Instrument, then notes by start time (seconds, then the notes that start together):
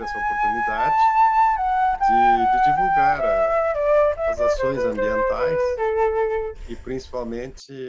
flute
0.00 G#5
0.76 A5
1.56 F#5
1.99 G5
2.36 F#5
2.76 G5
3.17 E5
3.74 D5
4.16 E5
4.36 D5
4.57 C5
4.74 B4
4.96 C5
5.37 B4
5.77 A4